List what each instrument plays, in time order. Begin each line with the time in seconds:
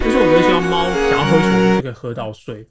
0.00 cello B3, viola D#4, violin F#4 B4
0.58 cello A#3, viola C#4, violin F#5
0.92 violin G#4
1.20 cello F#3, violin A#4